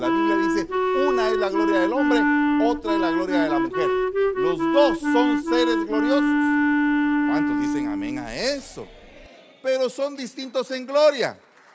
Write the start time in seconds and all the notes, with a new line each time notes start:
0.00 E4
0.68 F#4
1.50 E4
1.92 D4
2.84 E4
3.26 D4
3.46 E4
3.70 F#4
4.12 G4
4.33 F#4
4.55 E4
4.99 D4
5.42 E4
5.89 D4